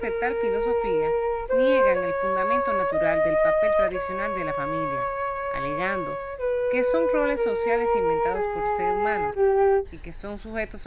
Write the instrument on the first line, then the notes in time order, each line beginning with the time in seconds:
flute
0.00 A#4
1.48 C5
1.94 C#5
2.92 D#5
3.93 C#5
6.38 B4
7.36 A#4
8.34 G#4
9.35 G4